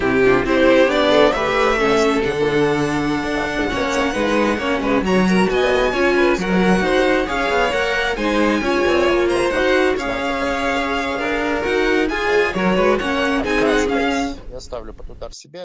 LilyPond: <<
  \new Staff \with { instrumentName = "violin" } { \time 4/4 \tempo 4 = 134 g'4 c''4 d''4 e''4~ | e''4 fis''2.~ | fis''2.~ fis''16 ais''8.~ | ais''16 gis''2 fis''4.~ fis''16~ |
fis''16 f''4 fis''4 gis''4.~ gis''16~ | gis''8. ais''8 fis''4 f''4.~ f''16~ | f''2 fis''4 gis''4 | cis''4 fis''4 gis''8 fis''8 f''4 | }
  \new Staff \with { instrumentName = "violin" } { \time 4/4 e'8 f'8 g'4. a'8 b'4 | a'1~ | a'16 cis''4 b'4 cis''8 b'8 cis''8 ais'16~ | ais'16 dis''4 cis''8 b'8 ais'4 c''8.~ |
c''16 cis''2 c''4 cis''8.~ | cis''8. c''4. cis''4.~ cis''16~ | cis''4 ais'2 gis'4 | ais'8 b'8 cis''4 gis'2 | }
  \new Staff \with { instrumentName = "viola" } { \time 4/4 c'8 d'8 e'4 d'4 g'4 | cis'4 d'2.~ | d'16 cis'4 dis'4 cis'4 fis'8.~ | fis'4~ fis'16 f'4 fis'4.~ fis'16~ |
fis'16 gis'4 ais'4 dis'4 f'8.~ | f'4~ f'16 fis'4 gis'4.~ gis'16~ | gis'2 fis'4 gis'4 | fis'4 cis'4 dis'4 cis'4 | }
  \new Staff \with { instrumentName = "cello" } { \time 4/4 c4 c'4 b4 a4~ | a4 d2~ d16 d'8.~ | d'16 ais4 gis4 ais8 gis8 fis8.~ | fis16 b4 cis'4 fis4 dis'8.~ |
dis'16 cis'8 b8 ais4 gis4 cis'8 c'16~ | c'16 ais4 dis'4 cis'4.~ cis'16~ | cis'4 d'4 dis'4 f'4 | fis8 gis8 ais4 c'4 cis'4 | }
>>